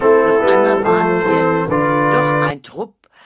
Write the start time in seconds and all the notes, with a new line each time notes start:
0.00 A3 C4 E4 A4
0.39 G3 B3
0.83 F3 A3 A4 C5
1.24 E3 C4
1.67 D3 F4 B4 D5